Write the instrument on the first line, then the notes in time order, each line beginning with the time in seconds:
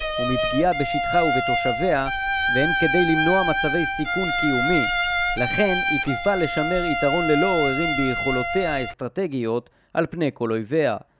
violin
0.00 D#5
0.71 F5
2.04 G5
4.04 F5
5.36 G5
6.06 F5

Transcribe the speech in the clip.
ומפגיעה בשטחה ובתושביה, והן כדי למנוע מצבי סיכון קיומי. לכן היא תפעל לשמר יתרון ללא עוררין ביכולותיה האסטרטגיות על פני כל אויביה.